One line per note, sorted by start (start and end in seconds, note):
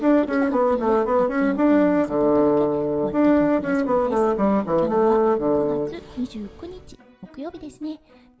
0.00 0.26 D4
0.26 0.51 C#4
0.51 0.76 B3
0.79 1.05 A3
1.05 1.28 B3
1.28 1.54 C#4
1.56 2.07 D4
2.07 3.10 D3
3.12 3.62 D4
3.62 3.85 C#4
3.85 4.09 B3
4.09 4.35 A3
4.37 4.62 G3
4.65 4.87 E3
4.87 5.38 A3
5.38 5.89 D3